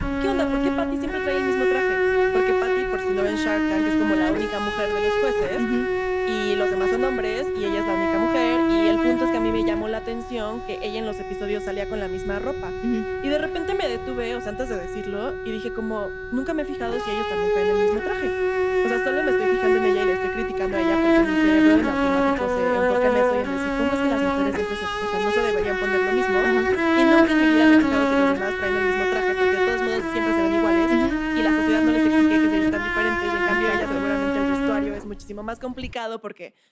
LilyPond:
\new Staff \with { instrumentName = "cello" } { \time 4/4 \tempo 4 = 55 cis'4 fis'2 dis'4 | gis'4 fis'2 e'4~ | e'4 fis'2.~ | fis'2.~ fis'8 gis'8~ |
gis'8 fis'2~ fis'8 e'8 dis'8 | cis'8 b4 cis'4 gis'4 fis'8~ | fis'8 e'8 dis'8 cis'8 fis'4. e'8~ | e'8 dis'4. f'4 cis'4 | }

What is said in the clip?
¿qué onda? ¿Por qué Patty siempre trae el mismo traje? Porque Patty, por si no ven Shark Tank, es como la única mujer de los jueces y los demás son hombres y ella es la única mujer y el punto es que a mí me llamó la atención que ella en los episodios salía con la misma ropa y de repente me detuve, o sea, antes de decirlo y dije como, nunca me he fijado si ellos también traen el mismo traje. O sea, solo me estoy fijando en ella y le estoy criticando a ella porque mi cerebro en automático se enfoca en eso y en decir, ¿cómo es que las mujeres siempre se, o sea, no se deberían poner lo mismo? Ajá. Y nunca en mi vida me he fijado si los demás traen el mismo traje, porque de todos modos siempre se ven iguales Ujú. y la sociedad no les exige que se vistan diferentes y en cambio ella Exacto. seguramente el vestuario es muchísimo más complicado porque